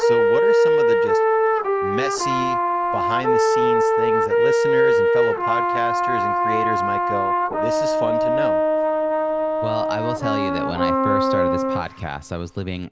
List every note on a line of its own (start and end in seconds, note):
0.00 1.07 A#4
1.07 1.61 A4
1.64 2.17 G4
2.18 3.23 F4
3.23 4.29 A4
4.29 5.36 A#4
5.36 7.50 F4
7.52 10.20 D#4
10.20 10.73 C#4
10.77 11.84 C4